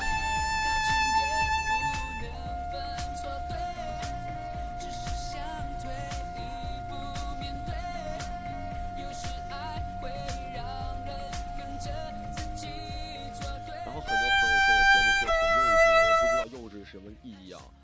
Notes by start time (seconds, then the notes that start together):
0.00 A5
2.33 F5
14.07 G5
15.27 E5